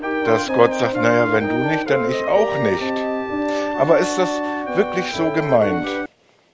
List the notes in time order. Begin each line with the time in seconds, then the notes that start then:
0.00 D#4 G4 A#4 G5
0.21 D4 F4
0.45 C4 D#4 C5 G#5
0.70 G5
0.91 D4 F4 F5
1.18 A#4
1.39 D#4 G5
1.62 D4
1.85 A3 C4 C5 F5
2.10 D#5
2.31 A#3 G4 D5 A#5
2.79 C4 D#5 A5
3.29 D4 D5
3.73 F#4
4.66 B3 G5
5.12 C#4 E4 A4
5.59 D4 F#4 F#5
5.82 G4 B4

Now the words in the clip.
dass Gott sagt, naja, wenn du nicht, dann ich auch nicht. Aber ist das wirklich so gemeint?